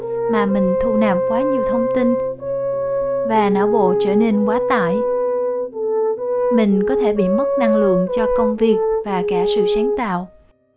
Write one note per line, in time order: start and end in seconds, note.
0.00 0.48 A#4
0.48 2.38 C5
2.39 3.33 C#5
3.33 4.28 G#4
4.29 5.72 B4
5.72 6.17 A4
6.17 6.65 B4
6.68 7.15 G#4
7.15 8.06 C#5
8.06 8.54 B4
8.57 9.04 A4
9.05 10.00 G#4